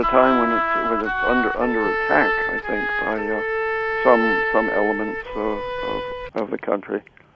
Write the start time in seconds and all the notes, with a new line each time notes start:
0.02 E4
1.04 F#4
1.60 A4
2.63 G#4
3.16 A4
5.25 B4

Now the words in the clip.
at a time when it's when it's under under attack. I think by uh, some some elements uh, of of the country.